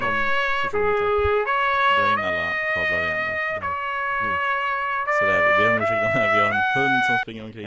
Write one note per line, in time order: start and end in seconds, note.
0.00 0.72 C#5
0.73 1.45 G#4
1.45 2.16 C#5
2.16 3.60 D#5
3.61 5.06 C#5
5.06 5.78 D5
5.79 6.51 E5
6.51 7.23 F#5